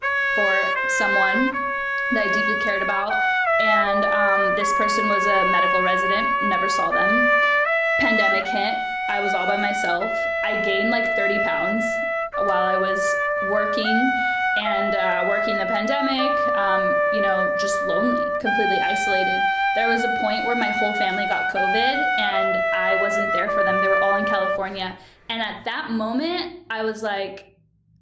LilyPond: \new Staff \with { instrumentName = "trumpet" } { \time 4/4 \tempo 4 = 78 cis''4 c''4 cis''2 | fis''8 e''8 d''4 cis''2~ | cis''4 d''4 e''4 fis''4~ | fis''4 e''2. |
d''2 fis''4 e''4~ | e''4 d''2. | g''2 fis''2 | g''8 fis''8 e''4. d''4. | }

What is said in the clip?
for someone that i deeply cared about and um, this person was a medical resident never saw them. Pandemic hit I was all by myself. I gained like 30 pounds while I was working and uh, working the pandemic, um, you know, just lonely, completely isolated. There was a point where my whole family got COVID and I wasn't there for them. They were all in California. And at that moment, I was like,